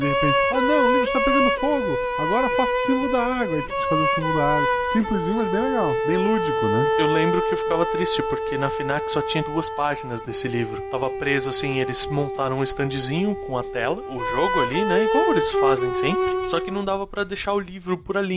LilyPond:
\new Staff \with { instrumentName = "violin" } { \time 4/4 \tempo 4 = 114 cis''4 b'4 cis''4 b'4~ | b'2. cis''4 | b'4. a'2~ a'8~ | a'1~ |
a'2.~ a'8 g'8~ | g'1~ | g'2. b'4 | a'4. g'8 fis'2 | }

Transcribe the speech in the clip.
de repente, oh não, o livro está pegando fogo. Agora faça o símbolo da água. Aí que fazer o símbolo da água. Simplesinho, mas bem legal. Bem lúdico, né? Eu lembro que eu ficava triste, porque na FINAC só tinha duas páginas desse livro. Tava preso assim, eles montaram um standzinho com a tela, o jogo ali, né? Igual eles fazem sempre. Só que não dava pra deixar o livro por ali.